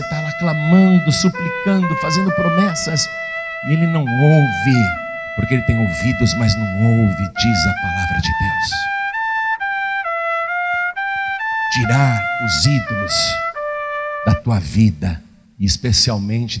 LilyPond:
\new Staff \with { instrumentName = "trumpet" } { \time 4/4 \tempo 4 = 133 e''2. b'4 | c''4 d''4 e''2~ | e''4 g''4. f''8 e''4~ | e''1~ |
e''16 f''4 g''4 a''4 g''8.~ | g''16 a''4 g''4 e''4 f''8.~ | f''16 g''4 a''4 f''4.~ f''16 | e''8 d''8 e''4 d''2 | }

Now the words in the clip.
está lá clamando, suplicando, fazendo promessas, e ele não ouve, porque ele tem ouvidos, mas não ouve, diz a palavra de Deus. Tirar os ídolos da tua vida, especialmente